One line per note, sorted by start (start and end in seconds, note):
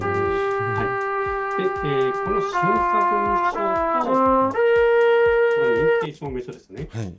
0.00 2.53 G4
2.53 3.53 F4
3.54 4.05 E4
4.05 4.54 C4
4.54 6.05 A#4